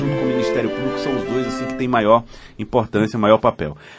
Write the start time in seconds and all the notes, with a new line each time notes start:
0.00 A3 E4 A4 C5
0.32 F4
0.63 B3 D4 G4 D5
1.24 C4 E5